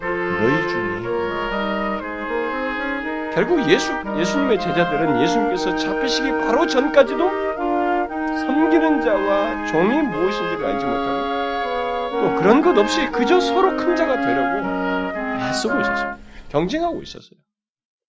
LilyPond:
<<
  \new Staff \with { instrumentName = "flute" } { \time 4/4 \tempo 4 = 119 c''2 cis''4 dis''4 | c''2 ais'2 | dis''4 f''2 g''4~ | g''2 dis''4 f''4 |
g''2 gis''2~ | gis''4 f''2. | fis''4 gis''4 fis''8 f''8 dis''4 | f''4 dis''2 cis''4 | }
  \new Staff \with { instrumentName = "oboe" } { \time 4/4 a'2 ais'2 | gis'2. g'4 | ais'4 c''4 ais'2~ | ais'1~ |
ais'2 c''4 gis'4 | c''4 cis''2.~ | cis''4 c''4 ais'4. gis'8~ | gis'4 ais'4 gis'8 fis'8 f'4 | }
  \new Staff \with { instrumentName = "clarinet" } { \time 4/4 f'2. dis'4~ | dis'1~ | dis'2 d'4 dis'4~ | dis'2 g'4 f'4 |
dis'1 | gis'1 | cis'4 dis'4 cis'4 dis'4 | cis'2 c'4 gis4 | }
  \new Staff \with { instrumentName = "bassoon" } { \time 4/4 f2 ais8 gis8 g4 | gis8 ais8 c'8 cis'8 dis'2 | g4 gis4 ais4 dis4~ | dis2 dis'4 d'4 |
dis'4 dis4 gis2~ | gis4 cis'2 b4 | ais4 gis4 ais4 c'4 | cis'4 fis4 gis4 cis4 | }
>>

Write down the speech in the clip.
너희 중에 있노라. 결국 예수, 예수님의 제자들은 예수님께서 잡히시기 바로 전까지도 섬기는 자와 종이 무엇인지를 알지 못하고 또 그런 것 없이 그저 서로 큰 자가 되려고 애쓰고 있었습니다. 경쟁하고 있었어요.